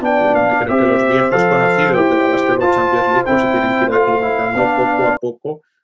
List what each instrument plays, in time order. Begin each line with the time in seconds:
0.00 tuba B3, trombone D4, horn D5, trumpet G5
0.34 trumpet F5
0.68 tuba C4, trombone G4, horn C5, trumpet E5
1.31 tuba F3, trombone A4, trumpet F5
1.93 tuba E4, trombone G4, trumpet G5
2.59 trombone F4, tuba F4, trumpet A5
3.25 tuba C4, trombone E4, trumpet G5
3.88 tuba A3, trombone F4, trumpet F5
4.21 trombone E4
4.54 tuba B3, trombone D4, horn D5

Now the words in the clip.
y bueno, creo que los viejos conocidos de la Basketball Champions League pues se tienen que ir aclimatando poco a poco